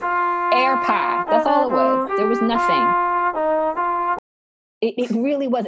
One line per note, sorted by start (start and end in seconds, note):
0.01 1.27 F4
1.27 1.46 D#4
1.46 1.66 D4
1.69 2.08 C4
2.08 2.50 G4
2.53 3.34 F4
3.34 3.76 D#4
3.76 4.18 F4